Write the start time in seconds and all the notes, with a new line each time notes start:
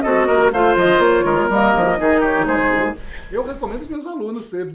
0.00 C4 F#4 A4 D#5
0.26 A#3 A#4
0.52 A3 F4 C5 F5
0.76 F3 D#5
0.98 A#3 C#5
1.24 G#3 A#4
1.49 G3 A#3 D#5
1.76 F3
1.96 D#3 D#4 G#4
2.20 G4 C#5
2.46 G#3 G#4 C5